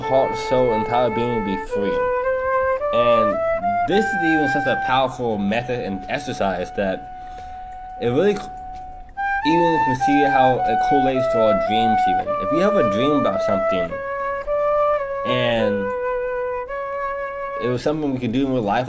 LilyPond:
\new Staff \with { instrumentName = "flute" } { \time 4/4 \tempo 4 = 108 a'2. b'4 | c''4 d''4 e''8 f''8 g''4~ | g''4 fis''2.~ | fis''1~ |
fis''8 g''8 a''4 g''4 fis''4 | e''4 fis''4 d''2 | e''4 cis''4 d''4 cis''4 | b'2 cis''2 | }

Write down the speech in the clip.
heart, soul, and entire being be free. And this is even such a powerful method and exercise that it really even can see how it correlates to our dreams even. If you have a dream about something and it was something we could do in real life